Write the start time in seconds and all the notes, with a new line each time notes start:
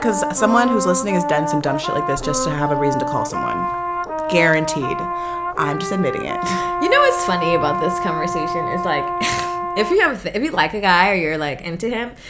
0.00 D4
0.35 C4
1.07 D4
1.65 D#4
1.83 F4
2.21 C4
2.57 D4
3.32 F4
4.08 D#4
4.80 F4
5.56 G4
6.28 F4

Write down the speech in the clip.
Because someone who's listening has done some dumb shit like this just to have a reason to call someone. Guaranteed. I'm just admitting it. You know what's funny about this conversation is like, if you have, if you like a guy or you're like into him,